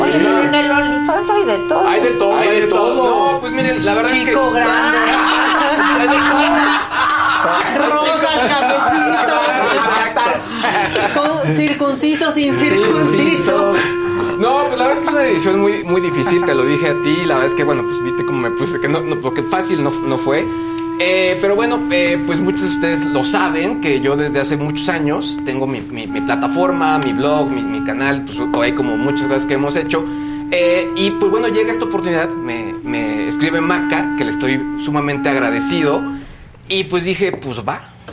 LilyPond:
\new Staff \with { instrumentName = "clarinet" } { \time 4/4 \tempo 4 = 53 d'4 f'2 dis'4~ | dis'4 d'4 dis'2~ | dis'2. f'4~ | f'4 e'4 f'2~ |
f'4 e'2 d'4~ | d'2. cis'4~ | cis'4 d'2 e'4~ | e'4 d'2 cis'4 | }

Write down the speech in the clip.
Oye, pero en el OnlyFans hay de todo. Hay de todo, Hay hay, de de todo. todo. No, pues miren, la verdad Chico es que... grande. Hay de todo. Rosas, cafecitos. Circuncisos, sin circuncisos. No, pues la verdad es que es una decisión muy, muy difícil, te lo dije a ti, y la verdad es que, bueno, pues viste cómo me puse, que no, no porque fácil no, no fue. Eh, pero bueno, eh, pues muchos de ustedes lo saben, que yo desde hace muchos años tengo mi, plataforma, mi blog, mi, canal, pues hay como muchas cosas que hemos hecho. Eh, y pues bueno, llega esta oportunidad, me, me escribe Maca, que le estoy sumamente agradecido, y pues dije, pues va,